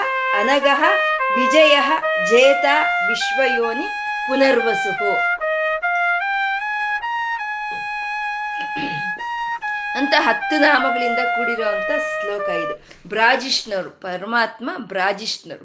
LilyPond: \new Staff \with { instrumentName = "trumpet" } { \time 4/4 \tempo 4 = 150 c''4. cis''8 dis''4 c''4 | cis''4 dis''4 f''2 | g''4 gis''2~ gis''8 g''8~ | g''8 f''4 dis''4 f''4 g''8~ |
g''8 gis''4 ais''4 gis''4.~ | gis''2. ais''4 | gis''2 g''4 f''4~ | f''4 dis''2 d''4 | }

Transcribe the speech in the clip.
ಅನಗಃ ವಿಜಯ ಜೇತ ವಿಶ್ವಯೋನಿ ಪುನರ್ವಸು ಅಂತ ಹತ್ತು ನಾಮಗಳಿಂದ ಕೂಡಿರೋ ಅಂತ ಶ್ಲೋಕ ಇದು. ಬ್ರಾಜಿಷ್ಣರು, ಪರಮಾತ್ಮ ಬ್ರಾಜಿಷ್ಣರು.